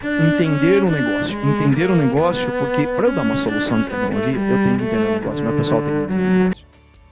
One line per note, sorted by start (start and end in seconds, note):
0.02 0.43 D4
0.43 0.87 C#4
0.87 1.29 D4
1.29 1.72 G#3
1.73 2.16 A#3
2.18 3.05 B3
3.05 3.48 C#4
3.48 3.70 D4
3.70 3.90 C#4
3.90 4.12 B3
4.12 4.34 A3
4.36 4.79 G3
4.79 5.22 A3
5.24 6.08 D3
6.08 6.52 F#3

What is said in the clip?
entender o negócio. Entender o negócio, porque para eu dar uma solução de tecnologia, eu tenho que entender o negócio, meu pessoal tem que entender o negócio.